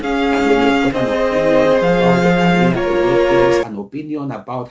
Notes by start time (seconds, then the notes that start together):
0.00 C#4 G#4 F5
0.92 C4 G#4 C5 D#5
1.81 F3 F5
2.73 A#3 F4 A#4 C#5